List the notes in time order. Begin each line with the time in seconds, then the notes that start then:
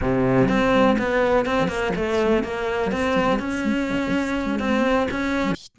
0.01 C3
0.48 C4
0.98 B3
1.45 C4
1.68 A#3
1.95 A3
2.43 A#3
2.91 C4
3.39 C#4
4.59 C4
5.10 C#4